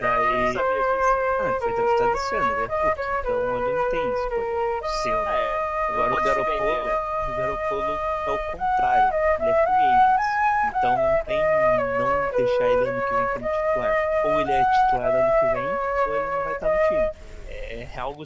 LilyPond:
\new Staff \with { instrumentName = "flute" } { \time 4/4 \tempo 4 = 112 dis''4 c''2 ais'4 | cis''4 dis''8 cis''8 b'2 | ais'4 dis''2.~ | dis''1 |
fis''4 dis''8 e''8 fis''4 gis''4 | fis''8 e''8 dis''4 cis''4 b'4 | cis''4 dis''2 fis''4 | e''4 cis''2 dis''4 | }